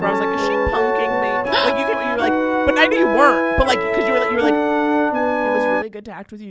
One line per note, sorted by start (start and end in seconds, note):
0.00 0.36 F#3
0.00 0.71 C#4
0.00 0.38 A4
0.00 1.44 A5
0.36 0.72 G#3
0.36 0.74 B4
0.71 1.09 A3
0.71 1.45 F#4
0.71 2.20 C#5
1.09 1.45 B3
1.44 2.18 C#4
1.44 2.19 E4
1.44 2.18 G#5
2.18 2.89 D#4
2.18 2.92 F#4
2.18 3.65 B4
2.18 2.91 F#5
2.89 3.62 E4
2.89 4.38 E4
2.89 3.65 G#5
3.63 4.36 C#4
3.63 5.11 A4
3.63 4.38 E5
4.38 5.82 D4
4.38 5.11 D4
4.38 5.11 F#5
5.11 5.82 B3
5.11 5.82 B4
5.11 5.82 G#5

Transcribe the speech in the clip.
Where I was like, is she punking me? like you can, you were like, but I knew you weren't. But like, because you were like, you were like, it was really good to act with you.